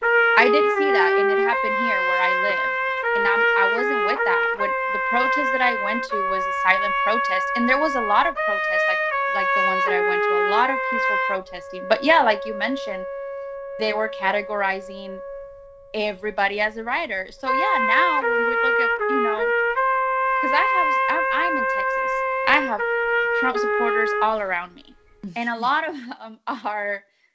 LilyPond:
\new Staff \with { instrumentName = "trumpet" } { \time 4/4 \tempo 4 = 79 ais'8 gis'8 g'4 c''2 | ais'4 gis'8 ais'8 c''2 | cis''2. dis''4 | cis''4 gis'4 c''4 cis''4~ |
cis''1~ | cis''2. c''4 | ais'4 gis'8 ais'8 c''2~ | c''2 ais'4 gis'4 | }